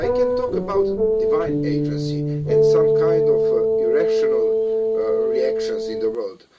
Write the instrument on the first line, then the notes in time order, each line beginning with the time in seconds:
tuba
0.02 B3
0.51 F#3
0.73 G3
0.97 A3
1.46 D3
2.48 A3